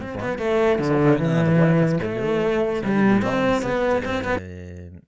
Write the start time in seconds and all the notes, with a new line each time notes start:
0.00 C4
0.20 B3
0.38 A3
0.78 D3
1.18 E3
2.02 A3
2.84 G3
3.21 C4
3.61 B3
4.04 C4
4.24 B3